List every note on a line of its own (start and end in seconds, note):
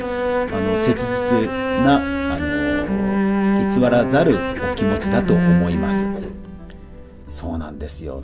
0.00 0.48 B3
0.50 0.96 A3
0.96 1.44 B3
1.44 1.92 C4
1.92 2.38 C#4
2.38 2.86 D4
2.87 3.82 G3
3.82 4.29 C3
4.32 4.56 C4
4.58 4.77 B3
4.77 5.01 A3
5.03 5.24 G3
5.24 5.71 F3
5.74 6.21 G3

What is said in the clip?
あの、切実な、あのー、偽らざるお気持ちだと思います。そうなんですよ。